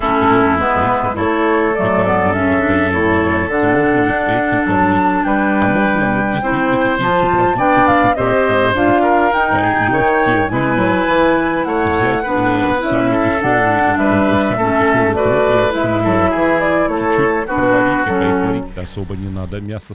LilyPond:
<<
  \new Staff \with { instrumentName = "flute" } { \time 4/4 \tempo 4 = 103 a'4 b'4 cis''4 d''4 | e''4 cis''4 fis''2 | a''4 g''2. | a''4 g''8 f''8 dis''4 f''4 |
g''2 gis''2 | fis''2 e''4 fis''4 | e''2 d''4 e''4~ | e''8 d''8 cis''4 b'4 a'4 | }
  \new Staff \with { instrumentName = "oboe" } { \time 4/4 e'2 a'2~ | a'1~ | a'4 b'2 c''4~ | c''4 d''4 c''4. ais'8~ |
ais'8 gis'8 cis''4 b'2 | cis''4 b'4. a'4. | b'4 a'4 b'4. a'8 | gis'4 a'4 fis'2 | }
  \new Staff \with { instrumentName = "clarinet" } { \time 4/4 cis'4 b4 e'4 a8 b8 | cis'8 d'8 e'4 d'2~ | d'2. e'4 | f'4 d'4 g'4 f'4 |
dis'2 e'2~ | e'4 d'4 e'4 d'4~ | d'4 cis'4 fis'4 e'4~ | e'2 d'4 cis'4 | }
  \new Staff \with { instrumentName = "bassoon" } { \time 4/4 a4 gis4 a4 fis4 | cis4 a,4 d4 d'4 | fis4 g2 c'4 | f4 b4 c'4 d'4 |
dis'4 dis4 gis8 fis8 e4 | a4 b4 cis'4 d'4 | g4 a2 gis8 fis8 | e4 a4 b4 fis4 | }
>>